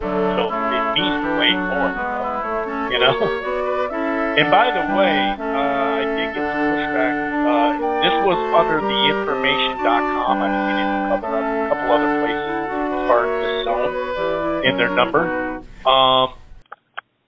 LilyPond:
<<
  \new Staff \with { instrumentName = "flute" } { \time 4/4 \tempo 4 = 123 d'4 a'2. | b'4 cis''2 d''4 | e''4 fis''4 g''4 e''4~ | e''4 fis''2 a''4 |
g''4 a''4 ais''4 a''4~ | a''4 g''2 e''4 | fis''2. e''4 | d''8 cis''8 d''4 cis''4 b'4 | }
  \new Staff \with { instrumentName = "oboe" } { \time 4/4 a4 e'4 fis'8 g'8 fis'4~ | fis'8 e'4 a'8 cis''4. b'8 | a'2 b'4 a'4~ | a'1 |
d''4 c''4 ais'4 dis''4 | d''4 b'2 a'4~ | a'2~ a'8 b'8 cis''4 | b'2 ais'4 fis'4 | }
  \new Staff \with { instrumentName = "clarinet" } { \time 4/4 fis4 a4 d'4. cis'8 | b4 a8 cis'8 fis'8 g'8 fis'4 | e'4 d'2 cis'4~ | cis'4 d'2.~ |
d'8 e'8 fis'4 g'2 | fis'4 d'2 cis'4 | d'4. e'8 fis'2~ | fis'4 g'8 e'8 cis'8 d'16 e'16 dis'4 | }
  \new Staff \with { instrumentName = "bassoon" } { \time 4/4 d4 cis4 d8 e8 fis4 | gis4 a4 ais4 b4 | cis'4 d'4 g4 a4~ | a4 d2 d'4 |
ais4 a4 g4 c'4 | d'4 g2 a4 | d2 d'4 ais4 | b4 e4 fis4 b,4 | }
>>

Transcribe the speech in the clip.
so it means way more, bro. You know. And by the way, uh, I did get some pushback. Uh, this was under the information.com. I've seen it in a couple, a couple other places as far as the zone in their number. Um,